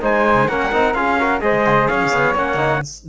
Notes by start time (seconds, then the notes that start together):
0.00 G#3 D#4 C5 G#5
0.48 A#3 C#4 A#4 F#5
0.72 C4 D#4
0.93 C#4 F4 G#4 F5
1.18 F#4 A#4
1.40 G#3 G#4 C5 D#5
1.88 C#4 C#5 F5
2.12 B3
2.35 A#3 C#4 F#5
2.56 D#4